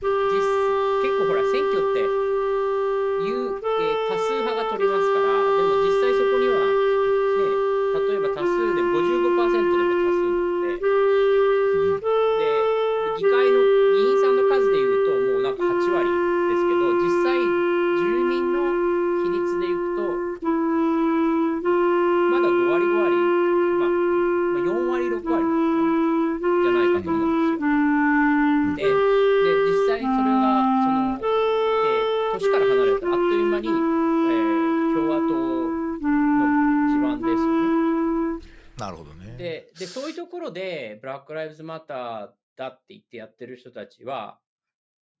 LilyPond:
\new Staff \with { instrumentName = "clarinet" } { \time 4/4 \tempo 4 = 50 g'2. a'4 | g'2. f'4~ | f'4 g'4 a'4 g'4~ | g'4 f'2.~ |
f'4 e'4 f'2~ | f'4 e'4 f'8 e'8 d'4 | g'4 c'4 a'4 g'8 f'8 | e'2 d'4 e'4 | }